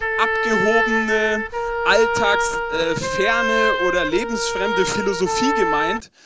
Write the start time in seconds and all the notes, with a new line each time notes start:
0.00 A4
1.52 A#4
3.01 C5
4.11 A#4
5.24 A4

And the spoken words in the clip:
abgehobene, alltagsferne oder lebensfremde Philosophie gemeint,